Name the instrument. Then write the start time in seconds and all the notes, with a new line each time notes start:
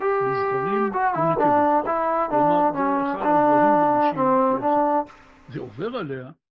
trombone
0.00 G4
0.93 F#4
1.14 E4
1.38 D4
1.86 E4
2.29 D4
2.73 C#4
3.23 D4
4.15 C4
4.60 D4